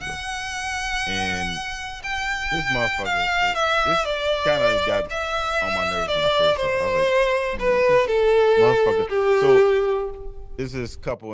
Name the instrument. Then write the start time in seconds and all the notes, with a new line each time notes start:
violin
0.00 F#5
2.03 G5
3.04 F5
3.55 E5
4.05 D5
5.10 E5
6.07 D5
6.56 C5
7.59 B4
8.07 A4
9.09 G4